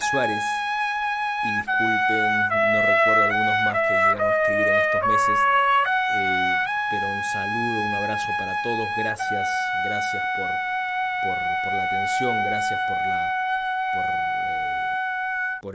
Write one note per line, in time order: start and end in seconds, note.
0.00 1.64 G#5
1.66 2.50 F#5
2.50 3.30 E5
3.30 3.72 F#5
3.73 4.14 E5
4.18 5.02 D#5
5.02 5.85 C#5
5.85 6.66 F#5
6.66 9.16 G#5
9.18 15.61 F#5